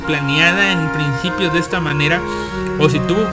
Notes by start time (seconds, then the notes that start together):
0.00 A#3 C#4 F4 A#4
1.23 D#4 C5
1.65 F4 A#4 C#5
2.07 G#3
2.50 F#3 F#4
2.92 C5 D#5